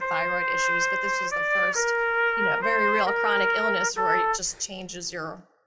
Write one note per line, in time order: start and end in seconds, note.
0.00 1.31 C5
1.31 1.74 D5
1.75 2.62 A#4
2.62 3.05 C5
3.06 3.93 A#4
3.96 4.40 A4